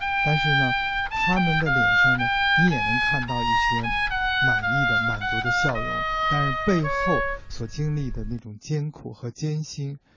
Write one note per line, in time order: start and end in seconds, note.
0.00 1.09 G5
1.11 1.35 A5
1.35 1.62 G5
1.65 2.18 F5
2.18 2.70 G5
2.70 3.25 G#5
3.28 3.82 A#5
3.83 4.10 G#5
4.10 4.62 F#5
4.62 5.16 F5
5.20 5.44 F#5
5.44 5.71 F5
5.74 6.82 D#5
6.82 7.37 C#5